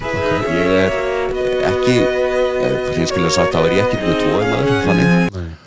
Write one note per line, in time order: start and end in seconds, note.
0.00 0.21 E4
0.00 0.88 G#4
0.00 0.43 B4
0.00 1.34 E5
0.21 0.43 D#4
0.44 0.87 C#4
0.44 1.32 C#5
0.87 1.30 A#3
0.87 3.96 F#4
1.30 3.06 B3
1.30 3.09 B4
1.30 3.10 D#5
3.09 3.52 A#3
3.09 3.53 C#5
3.09 3.51 C#5
3.51 3.96 B3
3.51 3.97 B4
3.51 4.39 D#5
3.96 4.41 C4
3.96 4.40 D#4
3.96 5.29 G#4
4.39 5.06 C#4
4.39 4.83 C#4
4.39 4.61 F5
4.65 4.86 F#5
4.83 5.27 F3
4.83 5.29 G#5
5.09 5.29 C4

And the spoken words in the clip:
Ok. ég er ekki hreinskilega sagt, þá er ég ekkert mjög trúar maður þannig Nei.